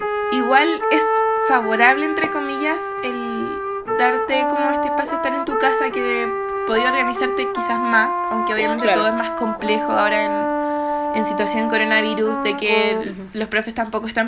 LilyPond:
\new Staff \with { instrumentName = "trombone" } { \time 4/4 \tempo 4 = 147 gis'2 a'2 | g'1~ | g'4. a'4 d'4.~ | d'8 e'4 a'4 g'4.~ |
g'8 f'4 g'4 f'4.~ | f'4 d'8 e'2 d'8~ | d'1~ | d'2 cis'4 a4 | }